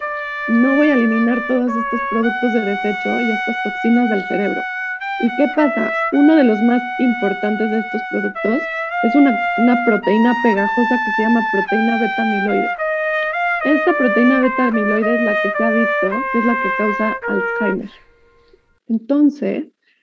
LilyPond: \new Staff \with { instrumentName = "trumpet" } { \time 4/4 \tempo 4 = 108 d''2. cis''4 | fis''1~ | fis''4 g''8 fis''8 e''4 fis''4~ | fis''2. e''4 |
f''2 ais''4 a''4~ | a''4 g''4. f''8 dis''4 | f''8 dis''8 d''4 c''8 d''8 dis''4 | d''4 c''2 ais'4 | }